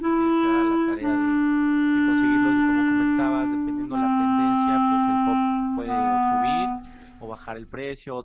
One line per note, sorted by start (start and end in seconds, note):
0.00 0.97 E4
1.00 3.89 D4
3.89 5.83 C4
5.84 6.80 B3